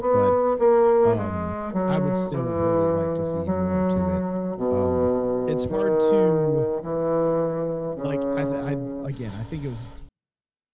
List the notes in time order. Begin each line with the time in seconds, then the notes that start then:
0.00 B3
0.59 A#3
1.16 G#3
1.72 F#3
2.32 E3
3.45 F#3
4.56 B2
5.69 D#3
6.82 E3
7.95 C#3